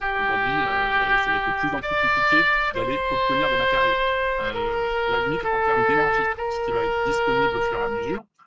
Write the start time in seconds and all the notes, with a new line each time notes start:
0.00 G4
1.82 D5
2.74 C5
4.53 A#4
5.43 A4
6.37 A#4